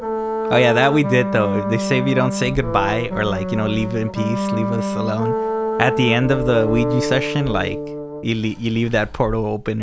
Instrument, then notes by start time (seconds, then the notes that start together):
bassoon
0.00 A3
1.01 G3
2.60 E3
3.09 F#3
4.13 G3
5.17 A3
6.18 D3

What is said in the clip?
oh yeah, that we did though. If they say if you don't say goodbye or like you know leave in peace, leave us alone. At the end of the Ouija session, like you le- you leave that portal open